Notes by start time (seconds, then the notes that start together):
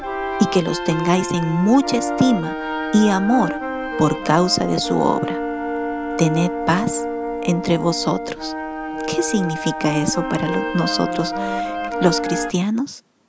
0.00 E4 G4 C5 G5
0.64 F4 A5
1.80 D4 A#4 F5
2.41 D#4 G5
3.30 D4
3.59 C4 C5
3.89 A#3
4.18 G#3 F5
4.79 A#3 D4 A#4
8.34 D#4 G5
8.92 D#3
9.54 D#4
9.84 D4
10.12 C4 C5
10.44 A#3
10.73 G#3 F5
11.02 F3
11.31 G3 A#4
11.62 G#3 C5
11.90 A#3 D4 A#4
12.22 G#4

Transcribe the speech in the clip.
y que los tengáis en mucha estima y amor por causa de su obra. Tened paz entre vosotros. ¿Qué significa eso para nosotros los cristianos